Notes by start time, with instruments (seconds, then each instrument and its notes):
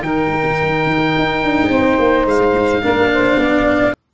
0.00 tuba D#3, cello D#4, saxophone A#4, oboe G5
1.18 tuba D#4
1.43 tuba D4
1.69 tuba C4, saxophone C5
1.98 tuba A#3
2.25 tuba G#3, oboe F5
2.81 tuba A#3, cello D4, saxophone A#4
3.13 saxophone C5
3.36 tuba B3, saxophone D5